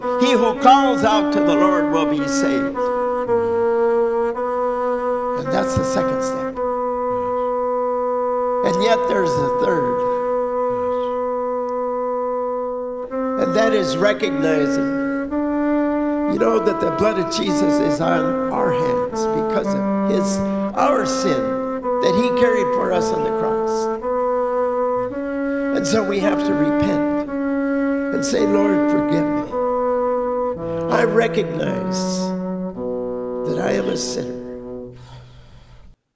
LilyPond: \new Staff \with { instrumentName = "bassoon" } { \time 4/4 \tempo 4 = 55 b8 cis'8 d'4 cis'8 b8 ais4 | b4 c'4 b2~ | b1 | c'4 cis'4 d'4 e'4 |
d'8 c'8 b8 a8 g4 c'4 | b4 a4 b4 cis'4 | d'4 cis'4 d'4 b4 | e4 fis4 b,2 | }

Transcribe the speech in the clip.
he who calls out to the Lord will be saved. And that's the second step. Yes. And yet there's a third, Yes. and that is recognizing You know that the blood of Jesus is on our hands because of his our sin that He carried for us on the cross. Mm. And so we have to repent and say, Lord, forgive me. I recognize that I am a sinner.